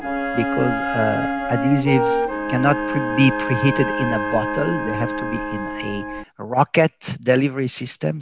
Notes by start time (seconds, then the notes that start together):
0.00 C#3 C#4 G#4 F5
1.37 C#4
1.84 A#3 A#4 G5
2.25 G#3 D#4 C5 G#5